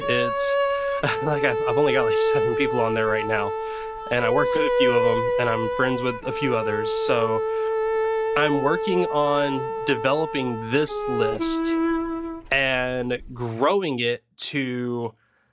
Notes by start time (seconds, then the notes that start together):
0.00 C#5
1.04 A4
4.15 B4
6.21 A4
10.87 G#4
11.38 E4